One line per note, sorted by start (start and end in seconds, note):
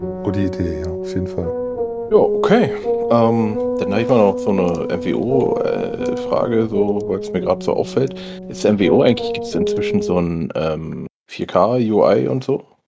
0.00 1.41 F#3
1.41 1.76 B3
1.76 2.10 A#3
2.10 2.81 G#3
2.83 3.52 A#3
3.52 5.28 B3
5.29 5.98 A#3
5.98 6.69 B3
6.73 7.39 G#3
7.39 8.80 F#3
8.83 9.18 B3
9.18 9.51 A#3
9.51 10.21 G#3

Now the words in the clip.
Die Idee, ja, auf jeden Fall. Ja, okay. Ähm, dann habe ich mal noch so eine MWO-Frage, so, weil es mir gerade so auffällt. Ist MWO eigentlich, gibt es inzwischen so ein ähm, 4K-UI und so?